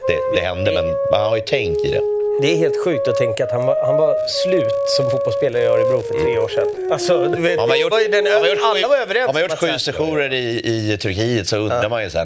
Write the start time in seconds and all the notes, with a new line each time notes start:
0.00 C5
0.48 C#5
1.47 G#4
2.89 C#5
3.39 D#5
4.31 C#5
5.54 C5
6.01 A#4
6.49 G#4
6.74 F#4
6.96 F4
7.45 A#4
7.91 G#4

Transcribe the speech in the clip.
Det, det hände, men han har ju tänkt i det. Det är helt sjukt att tänka att han var, han var slut som fotbollsspelare i Örebro för tre år sedan. Alltså, du vet, Har man det gjort, var den, har man gjort alla var överens har man om gjort sju sessioner i, i Turkiet så undrar man ju så här,